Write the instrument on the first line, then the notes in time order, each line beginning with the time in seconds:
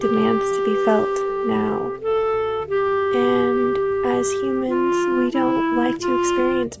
clarinet
0.00 G4
2.01 A4
2.68 G4
4.67 F4
5.31 E4
5.99 F4